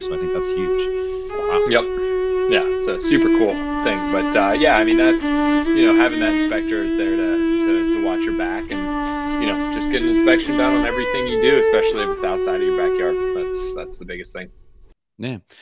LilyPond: \new Staff \with { instrumentName = "viola" } { \time 4/4 \tempo 4 = 138 fis'2. gis'4 | fis'2. e'4 | d'2. e'4 | d'4 e'4 dis'4 e'4~ |
e'1 | d'2. e'4 | d'4 b'4 a'4. g'8 | fis'1 | }